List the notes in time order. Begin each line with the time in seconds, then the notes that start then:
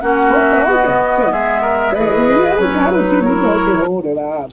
0.00 A#3 C#4 F#4 F#5
0.33 E5
0.64 B3 D#5
1.31 G#3 G#4 E5
1.61 A#4
1.94 E3 G#4 B4 D#5
2.58 F#3 C#4 C#5
2.91 D#4 B4
3.21 E4 A#4 C#5